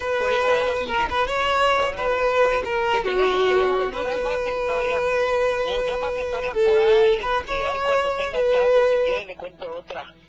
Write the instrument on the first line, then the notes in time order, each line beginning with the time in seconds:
violin
0.00 B4
0.86 A#4
1.10 B4
1.27 C#5
1.97 B4
2.64 A#4
3.04 F#4
3.92 B4
6.53 A4
7.21 B4
7.47 C#5
8.33 B4